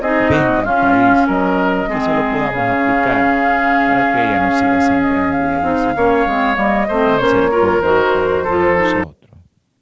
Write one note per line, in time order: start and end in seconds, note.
0.00 0.62 C4
0.00 0.63 D#4
0.00 0.31 G#4
0.00 0.64 D#5
0.31 0.62 F#4
0.63 1.88 C#4
0.63 1.28 C#4
0.63 1.27 F4
0.63 1.26 F5
1.27 1.87 F#3
1.27 1.89 A#4
1.27 2.54 D#5
1.87 2.50 G#3
1.87 2.50 C4
1.87 5.95 G#4
2.50 4.37 C#3
2.50 5.62 C#4
2.50 5.01 F5
4.37 5.62 C#4
5.01 5.31 D#5
5.31 6.56 F5
5.62 5.93 C4
5.62 5.93 D#4
5.96 6.26 A#3
5.96 6.28 C#4
5.96 6.88 C#5
6.26 6.56 G#3
6.26 6.54 C4
6.54 6.88 G3
6.54 6.85 A#3
6.54 7.18 D#5
6.88 7.20 A3
6.88 7.18 C4
6.88 7.50 C5
7.18 7.82 A#3
7.18 7.49 C#4
7.18 7.80 C#5
7.51 7.82 F4
7.51 8.43 A#4
7.81 8.44 D#3
7.81 8.46 F#4
7.81 9.04 C5
8.43 9.04 F3
8.43 8.76 F4
8.43 9.04 A4
8.76 9.04 D#4